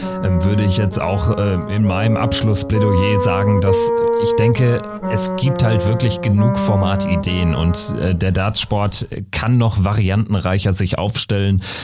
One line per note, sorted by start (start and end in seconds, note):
0.00 0.90 F#3
0.90 1.81 G#3
1.81 2.71 C#3
2.71 3.62 B3
3.64 4.53 A#3
4.53 4.99 G#3
5.01 5.42 F#3
5.42 6.33 F3
6.36 7.24 G3
7.24 8.14 G#3